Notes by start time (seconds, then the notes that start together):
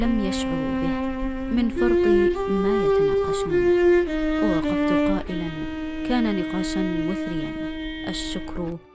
0.01 C4
1.76 F4
2.35 G4
3.50 F4
4.06 D#4
4.62 D4
5.28 D#4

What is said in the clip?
لم يشعروا به من فرط ما يتناقشون. ووقفت قائلا كان نقاشا مثريا الشكر